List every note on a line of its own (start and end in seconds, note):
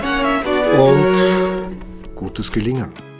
0.00 0.42 A#3
0.00 0.42 C#4
0.00 0.42 C#5
0.00 0.23 F#5
0.23 0.44 E5
0.42 0.84 B3
0.42 0.65 D4
0.42 0.64 F#4
0.42 0.86 D5
0.64 0.82 E4
0.64 0.85 G#4
0.82 1.70 F#3
0.82 1.65 F#4
0.82 1.69 A#4
0.82 1.69 C#5